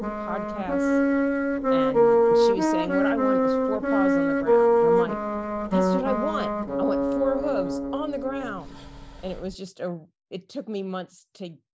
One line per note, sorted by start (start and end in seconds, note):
0.00 0.63 G#3
0.66 1.61 C#4
1.62 1.93 C4
1.93 2.56 A#3
2.56 2.87 D#4
2.87 3.16 C#4
3.16 3.79 C4
3.82 4.45 C#4
4.45 5.06 A#3
5.06 5.69 G#3
5.70 6.02 F#3
6.03 6.66 G#3
6.66 8.55 C#3